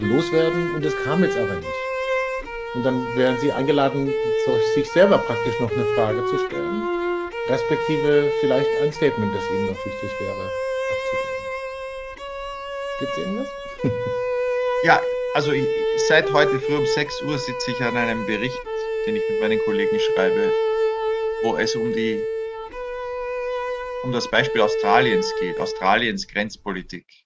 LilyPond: \new Staff \with { instrumentName = "violin" } { \time 4/4 \tempo 4 = 74 f'4 g'4 c''4 ais'4~ | ais'4 a'4 ais'4 gis'8 fis'8 | f'4 ais'4 a'4 ais'4 | c''2. cis''4~ |
cis''4 b'2 a'4 | g'8 a'8 b'2 a'4~ | a'1 | b'2 a'2 | }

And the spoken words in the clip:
loswerden und das kam jetzt aber nicht. Und dann wären Sie eingeladen, sich selber praktisch noch eine Frage zu stellen, respektive vielleicht ein Statement, das Ihnen noch wichtig wäre, abzugeben. Gibt es irgendwas? Ja, also ich, seit heute früh um 6 Uhr sitze ich an einem Bericht, den ich mit meinen Kollegen schreibe, wo es um die um das Beispiel Australiens geht, Australiens Grenzpolitik.